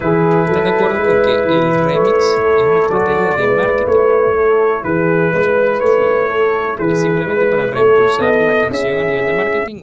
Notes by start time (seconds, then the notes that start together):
0.00 E3 E4 G#4 B4
0.46 F#3 A4
0.96 G#3 B4
1.45 E3
1.92 A3 C#5
2.41 A4
2.90 F#3 F#4 D5
3.37 G#3 E4 B4
3.86 A3 C#5
4.34 A4
4.83 E3 G#4 B4
5.32 G#3 B4
5.80 A3 C#5
6.28 A4
6.76 E3 G#4 B4
7.25 G#3 B4
7.74 A3 A4 C#5
8.19 B3 D#5
8.70 C#4 G#4 E5